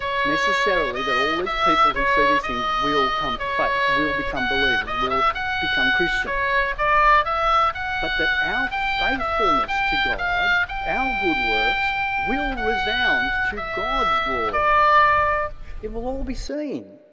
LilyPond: \new Staff \with { instrumentName = "oboe" } { \time 4/4 \tempo 4 = 124 cis''2 dis''4 e''4 | cis''4 dis''2 cis''4~ | cis''4 fis''4 dis''8 e''8 fis''4~ | fis''4 cis''4 d''4 e''4 |
fis''2 g''4 e''4 | g''4 f''4 g''2~ | g''2 fis''2 | e''2 d''2 | }